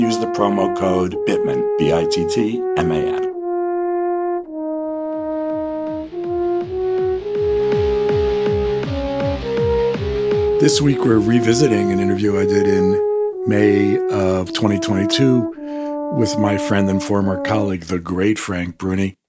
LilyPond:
\new Staff \with { instrumentName = "horn" } { \time 4/4 \tempo 4 = 108 f'2 gis'2~ | gis'8 fis'4. f'2 | dis'2. f'4 | fis'4 gis'2. |
cis'4 ais'4 gis'4. fis'8 | f'2 gis'2 | fis'2 e'2 | d'2. cis'4 | }